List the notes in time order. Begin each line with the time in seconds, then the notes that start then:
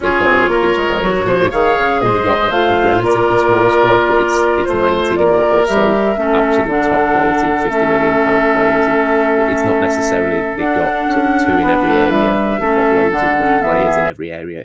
0.00 C#4 F4 G#4 C#5
0.24 C4
0.48 A#3 A#4
0.76 G#3
1.00 F#3 F#4
1.25 F3 C5
1.49 D#3 G#4 C#5 F5
1.78 C#3
2.00 G#3 C5 D#5
2.50 A3 F4 F5
3.02 A#3 A#4 D5
4.64 A3 C5
5.15 A#3 A#4 D5
5.66 G3 G4 E5
6.16 A3 C#4 A4
6.66 D3 D4 F#5
7.68 A3 C#4 E5
10.55 D4 F#5
11.07 C#4
11.61 B3 B4
11.86 A3
12.09 G3 E5
12.60 A3 C#4 A4
13.10 D3 D4 F#5
13.37 C#4
13.59 E3 B3 E5
13.85 G#4